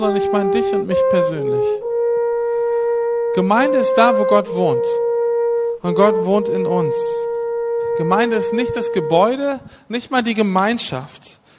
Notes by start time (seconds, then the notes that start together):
0.00 G4
0.88 C5
1.34 G#4
1.81 A#4
3.54 C5
4.45 A#4
5.83 A4
6.29 A#4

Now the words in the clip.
sondern ich meine dich und mich persönlich. Gemeinde ist da, wo Gott wohnt. Und Gott wohnt in uns. Gemeinde ist nicht das Gebäude, nicht mal die Gemeinschaft.